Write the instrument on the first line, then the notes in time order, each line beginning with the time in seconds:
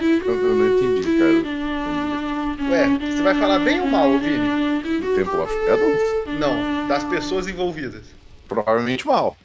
viola
0.00 E4
0.21 F#4
1.05 E4
1.43 D4
2.58 C#4
3.00 D4
3.80 C#4
4.21 D4
4.84 E4
5.02 F#4
5.25 G4
5.45 A4
6.25 D4